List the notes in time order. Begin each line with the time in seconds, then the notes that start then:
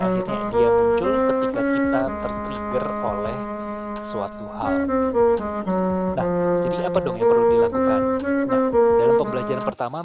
0.00 F#3
0.26 G#3
0.52 A#3
1.01 C4
1.53 C#4
2.06 G#3
4.61 C#4
4.87 C4
5.12 A#3
5.38 G#3
5.65 F#3
6.17 F3
7.18 A#3
7.71 C4
8.21 C#4
8.47 C4
8.71 A#3
9.21 G#3